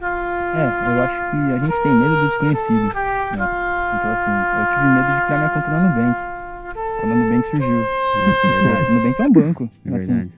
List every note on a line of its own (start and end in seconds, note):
0.00 1.68 F4
1.68 2.52 A#4
2.53 2.94 A4
2.94 3.36 G4
3.38 6.75 F4
6.75 7.59 A4
7.59 9.28 C5